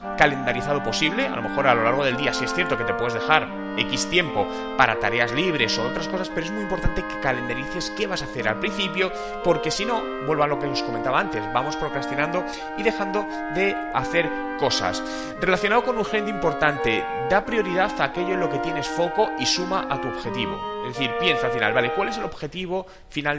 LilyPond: <<
  \new Staff \with { instrumentName = "flute" } { \time 4/4 \tempo 4 = 86 g'4. a'8 ais'4 c''4 | d''4 dis''2 d''4 | dis''4 c''2. | dis''4 f''4 dis''4 f''4 |
g''4 gis''4 g''4 f''4 | g''4 dis''2 f''4 | g''4 gis''4 f''4 g''4 | gis''4 ais''4 f''4 g''4 | }
  \new Staff \with { instrumentName = "oboe" } { \time 4/4 d'2 g'4 f'4~ | f'4 ais'4 c''4 ais'4~ | ais'4 gis'2. | ais'4 c''2 ais'4~ |
ais'2. gis'4 | g'2 c''4 cis''4~ | cis''4 c''4 ais'2 | c''8 d''8 dis''4 d''4 dis''4 | }
  \new Staff \with { instrumentName = "clarinet" } { \time 4/4 ais4. c'8 d'4 c'4 | ais8 c'8 d'4 c'4 f'4 | dis'1~ | dis'4 gis'4 g'4 f'4 |
dis'4 ais4 dis'2 | d'4 dis'4 gis'2 | ais'4 dis'4 f'4 dis'4~ | dis'8 f'8 g'8 gis'8 ais'2 | }
  \new Staff \with { instrumentName = "bassoon" } { \time 4/4 g2. a4 | ais4 g4 a4 ais8 gis8 | g4 gis2. | g4 gis8 ais8 c'4 d'4 |
dis'4 d'4 dis'2 | b4 c'4 gis4 cis'4 | ais4 c'4 d'4 dis'4 | c'4 g8 gis8 ais4 dis4 | }
>>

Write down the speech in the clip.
calendarizado posible, a lo mejor a lo largo del día, si es cierto que te puedes dejar X tiempo para tareas libres o otras cosas, pero es muy importante que calendarices qué vas a hacer al principio, porque si no, vuelvo a lo que os comentaba antes, vamos procrastinando y dejando de hacer cosas. Relacionado con urgente importante, da prioridad a aquello en lo que tienes foco y suma a tu objetivo. Es decir, piensa al final, ¿vale? ¿Cuál es el objetivo final